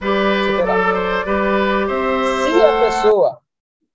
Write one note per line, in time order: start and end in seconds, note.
0.00 0.60 G3
0.00 0.63 G4
0.00 0.63 B4
0.00 1.88 D5
0.60 1.22 F#3
0.60 1.25 A4
0.60 0.94 A4
0.94 1.25 C5
1.25 1.89 G3
1.25 2.50 G4
1.25 1.87 B4
1.87 2.50 C4
1.87 3.11 C5
1.87 2.50 E5
2.50 3.11 A3
2.50 3.11 A4
2.50 3.11 F#5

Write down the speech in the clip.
superar. Se a pessoa,